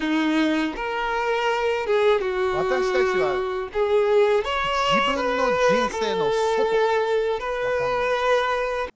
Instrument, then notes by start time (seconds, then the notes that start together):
violin
0.00 D#4
0.76 A#4
1.86 G#4
2.20 F#4
3.73 G#4
4.44 C#5
5.15 B4
5.92 A4
7.39 B4